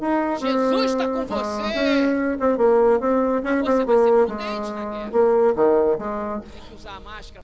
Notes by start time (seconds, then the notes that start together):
0.00 D#4
0.40 C4
1.29 G#3
1.74 C#4
2.39 C4
2.57 A#3
2.99 C4
3.43 C#4
3.65 C4
3.85 A#3
4.27 G#3
5.11 A#3
5.55 D#3
5.98 G#3